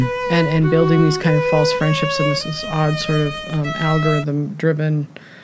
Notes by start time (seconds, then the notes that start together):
0.00 B4
0.62 F#4
1.22 B4
1.80 C#5
2.40 D#5
3.64 E5